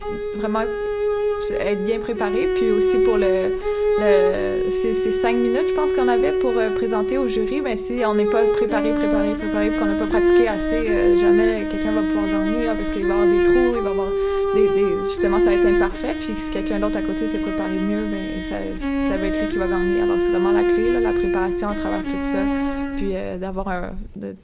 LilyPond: \new Staff \with { instrumentName = "viola" } { \time 4/4 \tempo 4 = 83 gis'2. fis'4~ | fis'4 gis'4 fis'2~ | fis'2. gis'4 | d'4 dis'4 f'8 dis'8 f'4 |
dis'2 f'4 g'4~ | g'4 f'4 dis'2~ | dis'2 cis'8 dis'8 f'4~ | f'2 dis'8 cis'4. | }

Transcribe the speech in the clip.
vraiment être bien préparé, puis aussi pour le le, c'est, cinq minutes, je pense qu'on avait pour euh, présenter au jury. Mais si on n'est pas préparé, préparé, préparé, qu'on n'a pas pratiqué assez, euh, jamais quelqu'un va pouvoir gagner ah, parce qu'il va avoir des trous, il va avoir des, justement ça va être imparfait. Puis si quelqu'un d'autre à côté s'est préparé mieux, ben ça, ça va être lui qui va gagner. Alors c'est vraiment la clé, là, la préparation à travers tout ça, puis euh, d'avoir un